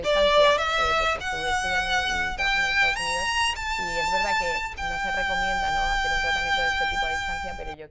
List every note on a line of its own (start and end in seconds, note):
0.04 0.58 D5
0.58 1.17 E5
1.20 2.37 F#5
2.37 2.95 G5
2.95 3.55 A#5
3.55 4.74 A5
4.77 7.74 G5